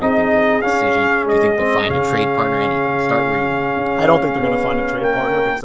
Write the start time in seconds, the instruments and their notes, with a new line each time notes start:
0.00 tuba C4, trombone D#4, horn G#4, trumpet D#5
0.61 trombone C#4, tuba C#4, trumpet F5
1.24 tuba G#3, trumpet D#5
1.56 trombone C4
1.84 tuba C#3, trombone C#4, trumpet F5
3.76 tuba C#4
4.40 tuba B3
4.98 tuba A#3, horn A#4, trumpet G5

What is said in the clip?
do you think of the decision? Do you think they'll find a trade partner? Anything? Start where you want. I don't think they're going to find a trade partner because